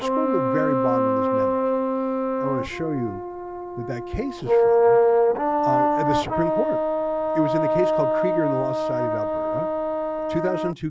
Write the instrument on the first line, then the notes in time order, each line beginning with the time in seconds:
trombone
0.00 C4
2.68 F4
4.45 A#3
5.36 D4
6.28 D#4